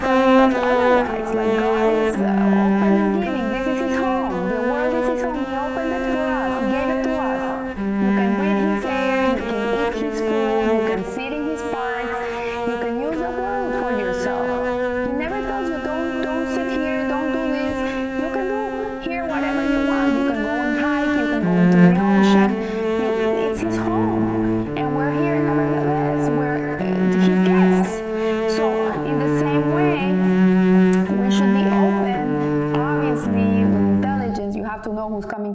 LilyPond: \new Staff \with { instrumentName = "cello" } { \time 4/4 \tempo 4 = 56 c'8 b8 a4 g4 c'4 | b4 c'2~ c'16 g8.~ | g16 c'8 ais8 a4 ais4.~ ais16~ | ais16 b2 c'4.~ c'16~ |
c'2 cis'4 d'4 | f8 g8 a4 a,4 d4~ | d4 fis4 a4 d4 | fis4 g4 d4 g,4 | }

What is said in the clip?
telling us otherwise. Like God is uh, open and giving. This is His home. The world is His home. He opened it for us. He gave it to us. You can breathe his air, you can eat his food, you can sit in his parks, you can use the world for yourself. He never tells you don't don't sit here, don't do this. You can do here whatever you want. You can go and hike, you can go into the ocean. You it's his home. And we're here nevertheless, we're uh, his guests. So in the same way, we should be open. Obviously with intelligence you have to know who's coming